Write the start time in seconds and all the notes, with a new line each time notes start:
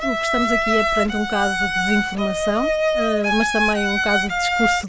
0.00 E5
1.09 F#5
2.18 D#5
3.23 G#5
3.75 F#5
4.29 F5